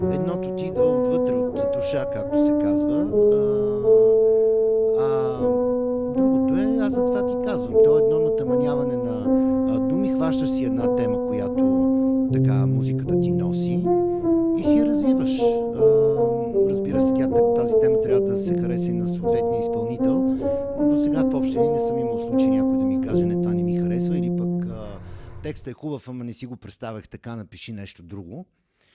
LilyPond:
\new Staff \with { instrumentName = "tuba" } { \time 4/4 \tempo 4 = 78 fis4 b4 cis'4 d'4 | gis4 a2 b4 | c'4 b4 a4 b4 | c'2 b4 c'4 |
c4 f4 f'8 e'8 d'8 c'8 | ais8 a8 ais8 g8 c'8 ais8 a8 g8 | f4 ais4 c'8 cis'8 d'8 c'8 | ais4 c'4 f2 | }